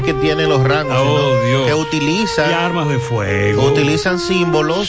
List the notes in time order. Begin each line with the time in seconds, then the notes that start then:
0.00 G4
0.81 C5
1.61 A#4
3.25 G#4
4.05 F4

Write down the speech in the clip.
que tienen los rangos, oh, sino Dios. que utilizan. Y armas de fuego. Utilizan símbolos.